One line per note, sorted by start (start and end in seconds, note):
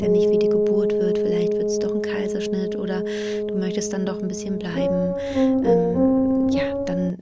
0.00 4.74 G#3
4.74 5.33 C#4
5.33 5.63 C4
5.64 5.94 A#3
5.94 6.52 C4
6.52 7.10 C#4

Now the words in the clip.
ja nicht, wie die Geburt wird, vielleicht wird es doch ein Kaiserschnitt oder du möchtest dann doch ein bisschen bleiben, ähm, ja, dann,